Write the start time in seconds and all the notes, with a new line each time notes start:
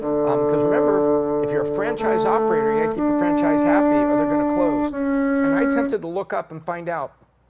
0.00 D3
1.97 A3
2.95 D4
4.90 C#4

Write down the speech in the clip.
Because remember, if you're a franchise operator, you got to keep your franchise happy, or they're going to close. And I attempted to look up and find out